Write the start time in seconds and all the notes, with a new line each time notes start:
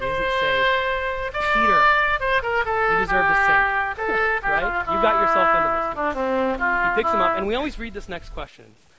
0.00 C5
1.33 D5
2.20 C5
2.42 A#4
2.65 A4
3.07 G4
3.97 A4
4.42 G4
4.60 F4
4.86 E4
5.95 D4
6.14 C4
6.58 F4
7.01 E4